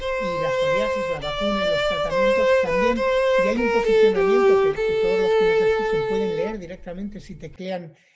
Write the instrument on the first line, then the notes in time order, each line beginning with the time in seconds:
violin
0.00 C5
1.22 D5
2.10 C5
2.65 B4
2.95 C5
3.56 A#4
3.85 A4
4.14 G4
4.76 A4